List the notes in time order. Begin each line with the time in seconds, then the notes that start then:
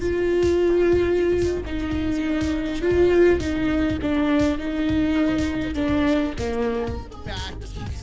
0.00 F4
1.65 D#4
2.82 F4
3.39 D#4
4.02 D4
4.58 D#4
5.74 D4
6.38 A#3